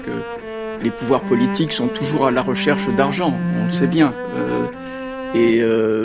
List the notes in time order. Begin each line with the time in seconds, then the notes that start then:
0.00 A#3
0.40 A3
0.83 A#3
1.21 G3
1.59 A3
2.41 G3
3.16 F3
3.96 B3
4.73 C4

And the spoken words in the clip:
que les pouvoirs politiques sont toujours à la recherche d'argent, on le sait bien. et